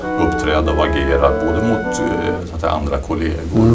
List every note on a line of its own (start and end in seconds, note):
0.00 0.58 D#4
0.00 0.63 F#4
0.00 0.30 B4
0.00 0.60 F#5
0.30 0.59 A4
0.58 1.18 E4
0.58 1.20 G#4
0.64 1.82 E4
0.64 1.20 G#5
1.20 1.83 A3
1.20 1.82 C#5
1.20 2.40 F#5
1.82 2.41 B3
1.82 2.41 D4
1.82 2.12 B4
2.12 2.41 A4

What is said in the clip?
uppträda och agera både mot eh, så att säga, andra kollegor Mm.